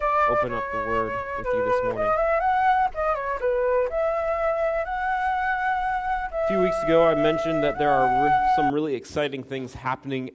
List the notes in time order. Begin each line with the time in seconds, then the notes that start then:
0.00 D5
0.48 C#5
1.44 B4
1.95 D#5
2.16 E5
2.40 F#5
2.94 D#5
3.15 C#5
3.40 B4
3.89 E5
4.85 F#5
6.30 E5
7.74 F#5